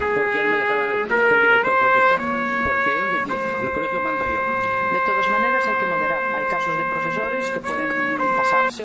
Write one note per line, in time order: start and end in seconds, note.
0.00 1.09 G#4
1.10 1.63 A#4
1.63 2.18 C5
2.18 3.27 C#5
3.29 7.63 C5
7.63 8.18 C#5
8.18 8.70 C5